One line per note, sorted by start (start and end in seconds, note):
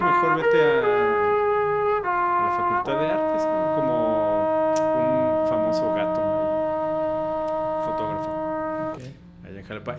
0.00 0.39 F4
0.41 0.82 A#4
0.82 2.03 G#4
2.03 2.85 F4
2.88 8.98 D#4